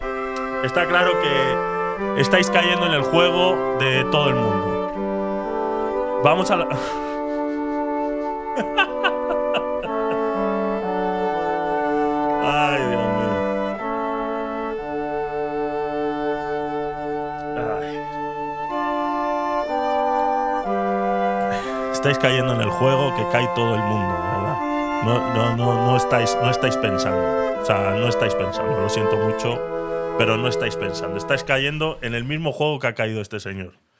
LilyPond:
<<
  \new Staff \with { instrumentName = "flute" } { \time 4/4 \tempo 4 = 61 e''4 d''2 c''4 | d''4 b'2 a'4~ | a'4 d''4 e''4 fis''4~ | fis''4 e''2 fis''4~ |
fis''2~ fis''16 a''4.~ a''16 | g''4 f''4 e''4 a''4~ | a''2 g''8 f''8 e''4~ | e''8 d''8 c''4 b'2 | }
  \new Staff \with { instrumentName = "violin" } { \time 4/4 c''2 b'4 g'4 | a'4 g'2 fis'4~ | fis'2 a'2~ | a'8 b'16 cis''16 b'4 a'2~ |
a'2. d''4~ | d''4 b'4 c''2~ | c''4 f''8 e''8 d''4. c''8 | b'4 a'4 gis'2 | }
  \new Staff \with { instrumentName = "trombone" } { \time 4/4 g'4 a'4 g'8 f'8 e'4 | d'1~ | d'2 cis'4 d'4~ | d'2 cis'4 d'4~ |
d'2. f'4 | d'4 g'2 f'4~ | f'2 g'4. a'8 | e'1 | }
  \new Staff \with { instrumentName = "bassoon" } { \time 4/4 c'4 f4 g4 c4 | fis4 g8 a8 b8 c'8 d'4~ | d'4 b4 a8 g8 fis8 e8 | d4 g4 a4 d4~ |
d2. d'4 | b4 g4 c'4 f4 | f'8 e'8 d'8 c'8 b4 c'4 | gis4 a4 e2 | }
>>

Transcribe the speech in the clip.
está claro que estáis cayendo en el juego de todo el mundo. Vamos a la... Ay, Dios mío. Ay, Dios mío. Estáis cayendo en el juego que cae todo el mundo, de verdad. No, no, no, no, estáis, no estáis pensando. O sea, no estáis pensando. Lo siento mucho, pero no estáis pensando. Estáis cayendo en el mismo juego que ha caído este señor.